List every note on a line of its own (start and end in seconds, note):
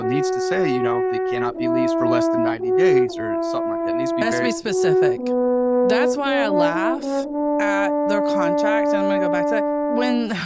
0.00 1.53 F#4
1.54 2.58 E4
2.59 3.08 F#4
3.08 4.63 E4
4.66 5.16 F#4
5.16 6.19 B3
6.23 6.46 C#4
6.46 6.71 D4
6.71 6.97 E4
7.00 7.24 C#4
7.24 10.34 D4